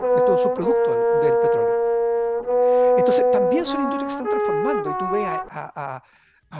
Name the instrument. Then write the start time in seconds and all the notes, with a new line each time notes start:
trombone
0.00 B3
0.62 A#3
2.43 B3
3.64 C#4
4.24 G#4
4.85 F#4